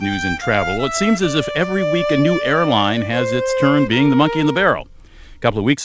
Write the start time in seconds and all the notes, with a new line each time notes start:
0.00 G5
0.40 F5
0.79 E5
1.21 D5
3.11 C5
3.90 A#4